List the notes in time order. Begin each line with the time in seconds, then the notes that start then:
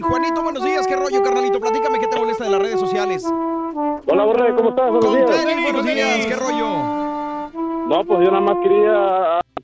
0.00 E4
0.57 F#4
1.09 G4
1.59 A4
2.42 G4
2.68 F#4
3.19 E4
3.72 D4
4.03 C#4
4.29 B3
4.83 E4
5.89 A3
6.43 D4
7.50 E4
8.04 F4